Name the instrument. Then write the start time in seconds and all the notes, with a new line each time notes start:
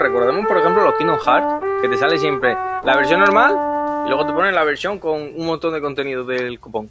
trombone
0.00 G4
0.41 A4
1.24 D4
1.61 G4
2.43 F#4
2.85 D4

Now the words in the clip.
Recordemos, por ejemplo, los Kingdom Hearts, que te sale siempre la versión normal y luego te ponen la versión con un montón de contenido del cupón.